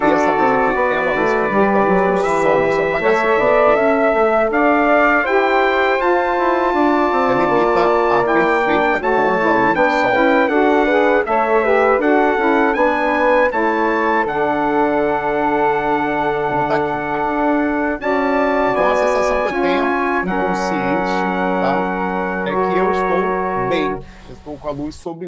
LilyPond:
<<
  \new Staff \with { instrumentName = "trumpet" } { \time 4/4 \tempo 4 = 80 d''2. e''4~ | e''2 f''4 g''4 | a''2. g''4 | a''4 g''4 fis''4 e''4 |
fis''4 gis''4 a''4 fis''4~ | fis''1 | a''4 gis''2 fis''4~ | fis''2 cis''2 | }
  \new Staff \with { instrumentName = "flute" } { \time 4/4 a'4 b'2. | cis''8 d''8 e''4 d''4 c''4~ | c''4 d''2. | cis''4 b'4 a'8 b'8 cis''8 b'8 |
a'4 b'4 cis''4 a'4~ | a'1 | d''2 cis''4 ais'4~ | ais'1 | }
  \new Staff \with { instrumentName = "saxophone" } { \time 4/4 fis'2 g'2 | a'2. g'4 | f'2. e'8 d'8 | fis'8 e'8 d'8 e'8 fis'8 gis'8 a'8 g'8 |
fis'8 e'8 d'4 e'4 d'4~ | d'1 | fis'2 f'4 cis'4~ | cis'2 fis'2 | }
  \new Staff \with { instrumentName = "bassoon" } { \time 4/4 d'8 c'8 b8 a8 g8 fis8 e4 | a8 b8 cis'8 a8 d'4 e'4 | f'8 e'8 d'8 c'8 ais2 | a4 b8 cis'8 d'4 a4 |
d'8 cis'8 b4 a4 d4~ | d2. d'4 | cis'4 b4 cis'4 fis4~ | fis1 | }
>>